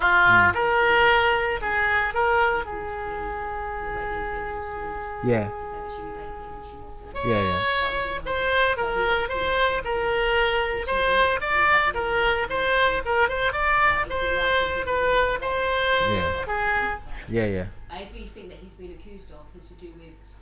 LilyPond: \new Staff \with { instrumentName = "oboe" } { \time 4/4 \tempo 4 = 113 f'4 ais'2 gis'4 | ais'4 gis'2.~ | gis'1~ | gis'4. cis''2 c''8~ |
c''8 ais'4 c''4 ais'4.~ | ais'8 c''4 d''4 ais'4 c''8~ | c''8 ais'8 c''8 d''4 c''4. | b'4 c''2 gis'4 | }